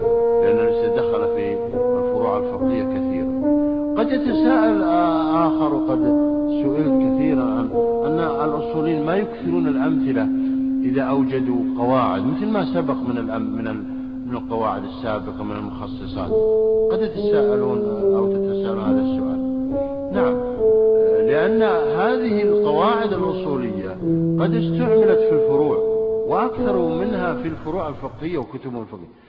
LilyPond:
\new Staff \with { instrumentName = "tuba" } { \time 4/4 \tempo 4 = 70 ais2 b4 c'4 | d'4 dis'2 d'4 | c'4 ais2 c'4~ | c'1~ |
c'2. a4 | gis4 g4 c'4 cis'8 b8 | a2 gis4 fis4 | e4 a2 b4 | }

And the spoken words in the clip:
لأن دخل في الفروع الفقهية كثيرا. قد يتساءل آخر وقد سئلت كثيرا عن أن الأصولين ما يكثرون الأمثلة إذا أوجدوا قواعد مثل ما سبق من من من القواعد السابقة من المخصصات. قد يتساءلون أو تتساءلون هذا السؤال. نعم. لأن هذه القواعد الأصولية قد استعملت في الفروع وأكثر منها في الفروع الفقهية وكتب الفقه.